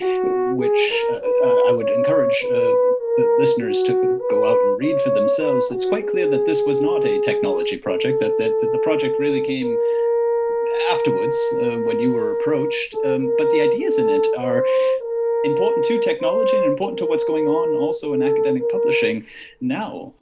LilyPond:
\new Staff \with { instrumentName = "horn" } { \time 4/4 \tempo 4 = 100 fis'4 gis'8 ais'8 b'4 cis''4 | b'4 ais'4 fis'4 b'4 | cis''4 b'8 fis'8 gis'2~ | gis'4 a'2. |
ais'1~ | ais'4. a'8 ais'4 a'4 | c''4 ais'2 c''4 | ais'2 a'4 ais'4 | }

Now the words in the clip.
which uh, I would encourage uh, listeners to go out and read for themselves. It's quite clear that this was not a technology project, that, that, that the project really came afterwards uh, when you were approached. Um, but the ideas in it are important to technology and important to what's going on also in academic publishing now.